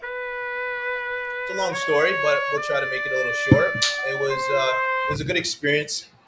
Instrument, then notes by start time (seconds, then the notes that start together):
trumpet
0.02 B4
1.71 C#5
2.57 D5
4.29 C5